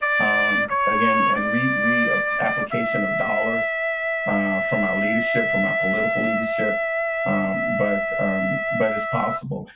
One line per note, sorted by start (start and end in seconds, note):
0.01 0.68 D5
0.69 1.35 C#5
1.35 2.69 D5
2.70 9.43 E5